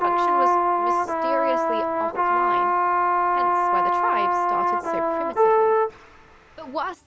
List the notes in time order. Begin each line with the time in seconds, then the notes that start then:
0.00 F4
1.07 E4
2.16 F4
4.84 E4
5.35 A4